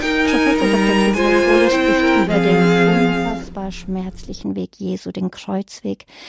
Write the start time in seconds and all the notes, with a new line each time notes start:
0.00 D#4 A#4 G5
0.26 G#5
0.58 G3 A#5
1.13 G#3 F4 C5 G#5
1.42 A#3
1.71 C4 E4 G5
2.00 A#4
2.26 F3 C4 G#4 F5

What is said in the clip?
Professor Dr. Christoph Ohli spricht über den unfassbar schmerzlichen Weg Jesu, den Kreuzweg,